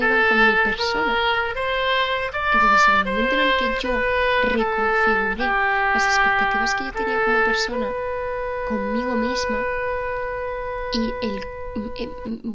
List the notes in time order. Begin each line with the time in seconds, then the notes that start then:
0.00 A4
0.78 A#4
1.55 C5
2.32 D5
3.05 C5
3.83 B4
4.58 A4
5.38 G4
6.94 A4
7.71 B4